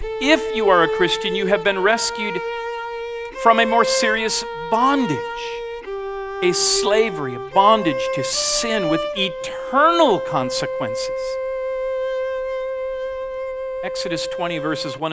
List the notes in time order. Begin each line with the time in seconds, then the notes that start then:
0.02 A4
1.65 A#4
3.34 C5
4.16 A#4
5.84 G4
7.52 C5
8.33 D5
9.16 C5